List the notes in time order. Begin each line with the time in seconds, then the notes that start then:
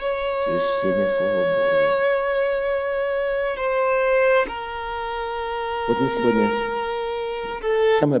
0.00 C#5
3.56 C5
4.47 A#4
7.61 A4